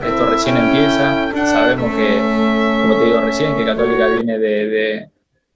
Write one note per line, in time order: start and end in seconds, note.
0.00 0.43 C4
0.00 1.31 E4
0.00 4.19 A4
0.00 0.45 E5
0.43 1.31 C#4
0.43 1.33 G5
1.31 1.75 D4
1.31 1.77 D4
1.31 1.76 F#5
1.76 4.20 A3
1.76 3.76 C#4
1.76 3.75 E5
3.76 4.20 F#4
3.76 4.20 C#5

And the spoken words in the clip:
Esto recién empieza. Sabemos que, como te digo recién, que Católica viene de,